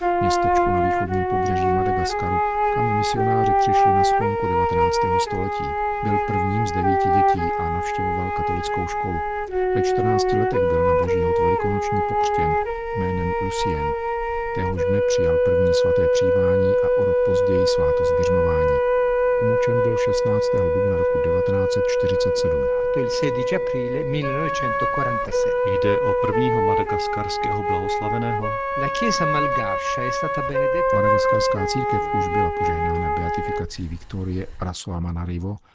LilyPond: \new Staff \with { instrumentName = "flute" } { \time 4/4 \tempo 4 = 57 f'4 fis'4 gis'4 g'4 | ais'4 gis'4. g'8 gis'4~ | gis'4 fis'4 b'8 ais'8 gis'4 | ais'2 b'2~ |
b'1~ | b'2. cis''4 | b'4 a'8 gis'4. cis''4~ | cis''4 c''4 gis'2 | }